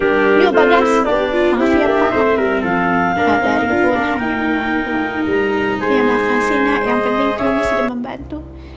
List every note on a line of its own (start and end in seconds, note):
0.00 0.51 G3
0.00 0.52 D4
0.00 0.52 G4
0.00 0.51 A#4
0.51 1.04 A3
0.51 1.06 C4
0.51 0.80 F4
0.51 1.03 C5
0.80 1.05 E4
1.03 1.56 B3
1.03 1.57 D4
1.03 1.55 D5
1.09 1.32 G4
1.32 1.58 F4
1.56 1.82 C4
1.56 1.85 E4
1.56 2.11 G4
1.56 2.63 E5
1.84 2.10 A#3
1.84 2.11 D4
2.11 2.37 A3
2.11 3.15 C4
2.11 2.37 C5
2.37 2.62 G3
2.37 2.61 A#4
2.61 3.15 F3
2.61 3.14 A4
2.61 4.18 F5
3.15 3.40 A#3
3.15 3.41 D4
3.15 5.80 A#4
3.40 3.66 C4
3.40 3.68 D#4
3.69 3.95 D4
3.69 3.93 F4
3.93 4.21 A#3
3.93 4.19 D4
4.18 6.83 D#4
4.18 5.26 D#4
4.18 5.23 G5
5.26 5.79 G3
5.26 5.80 A#5
5.80 7.38 G#3
5.80 7.37 C5
5.80 6.85 G#5
6.85 7.88 G#4
6.85 7.37 D#5
7.37 7.88 C#4
7.37 7.88 C#5
7.37 7.88 E5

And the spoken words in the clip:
Yuk Bagas. Maaf ya Pak. Pak Bari pun hanya mengangguk. Terima kasih nak, yang penting kamu sudah membantu.